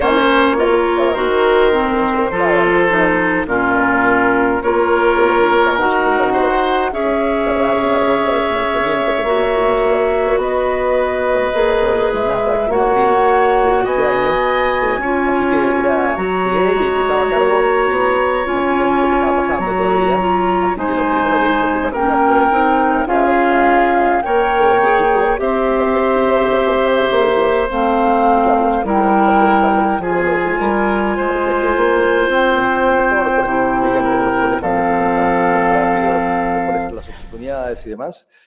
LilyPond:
<<
  \new Staff \with { instrumentName = "flute" } { \time 4/4 \tempo 4 = 52 cis''4 c''2 ais'4 | cis''4 fis''4 e''2~ | e''4 dis''4. e''8 fis''4 | gis''2 ais''2 |
gis''4 ais''4 gis''4 g''4 | f''4 g''4 e''2 | f''4 g''4 gis''2 | g''2 f''2 | }
  \new Staff \with { instrumentName = "oboe" } { \time 4/4 c''8 ais'4. a'4 f'4 | ais'4. c''8 cis''2~ | cis''4 b'2 cis''4 | dis''4 cis''2.~ |
cis''2 c''4 ais'4 | gis'4 cis''4 c''2~ | c''4 ais'4 gis'8 ais'8 c''4~ | c''4. ais'8 a'2 | }
  \new Staff \with { instrumentName = "clarinet" } { \time 4/4 cis'8 f'8 fis'8 c'8 f'8 dis'8 cis'4 | f'4 fis'4 gis'2 | fis'2 gis'4 fis'4~ | fis'4 f'4 fis'2 |
f'4 fis'8 f'8 dis'4 cis'8 dis'8 | f'4 ais'8 gis'8 g'2 | c'4 e'4 f'2~ | f'4 e'4 c'2 | }
  \new Staff \with { instrumentName = "bassoon" } { \time 4/4 ais4 dis4 f4 ais,4 | ais4 dis'4 cis'2 | ais4 b4 ais8 gis8 ais4 | b4 cis'4 fis8 gis8 ais8 b8 |
cis'4 fis4 gis4 ais8 c'8 | cis'4 ais4 c'4. ais8 | a4 g4 f8 g8 gis8 ais8 | c'4 c4 f2 | }
>>